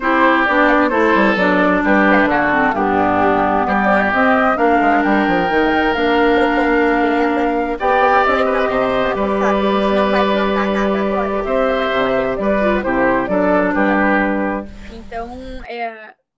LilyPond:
<<
  \new Staff \with { instrumentName = "flute" } { \time 4/4 \tempo 4 = 131 c''4 d''4 c''4 d''4 | b'4 a'4 g'2 | d''4 dis''4 f''4 g''4~ | g''4 f''2.~ |
f''4 g''4 dis''2 | d''1~ | d''4 e''2 d''4 | c''4 d''4 b'2 | }
  \new Staff \with { instrumentName = "oboe" } { \time 4/4 g'2 a'2 | g'4 fis'4 d'2 | g'2 ais'2~ | ais'1~ |
ais'4 d''4. b'8 c''4 | b'1~ | b'4 c''2 b'4 | g'4 a'4 g'2 | }
  \new Staff \with { instrumentName = "clarinet" } { \time 4/4 e'4 d'4 e'4 d'4~ | d'4. c'8 b2~ | b4 c'4 d'2 | dis'4 d'2.~ |
d'4 g'2.~ | g'1~ | g'2.~ g'8 f'8 | e'4 d'2. | }
  \new Staff \with { instrumentName = "bassoon" } { \time 4/4 c'4 b4 a8 g8 fis4 | g4 d4 g,2 | g4 c'4 ais8 gis8 g8 f8 | dis4 ais2.~ |
ais4 b4 c'4 c4 | g1~ | g4 c'4 c4 g4 | c4 fis4 g2 | }
>>